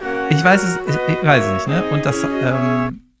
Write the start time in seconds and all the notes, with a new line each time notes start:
0.00 A#3 C#4 F#4 F#5
0.42 F#3 F#4 A#4
0.85 B3 B4 D#5
1.26 A#3 C#5 E5
1.64 C4 D#4 G#4 D#5
2.08 C#4 E4 C#5
2.29 F#4 D#5
2.47 G#4 C#5 E5